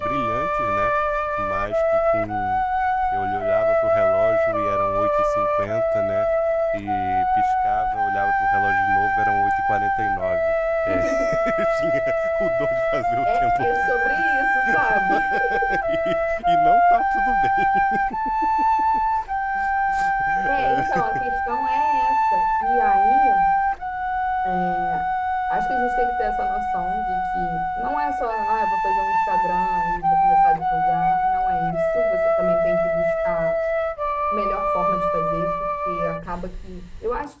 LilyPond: \new Staff \with { instrumentName = "flute" } { \time 4/4 \tempo 4 = 53 d''4. e''8 fis''4 e''4 | d''4 e''4 fis''4 g''4~ | g''4 e''2~ e''8 f''8 | g''2 e''8 f''8 g''4 |
a''4 g''2 a''4 | g''4 fis''2.~ | fis''4 a''4. g''8 fis''4 | e''2 d''2 | }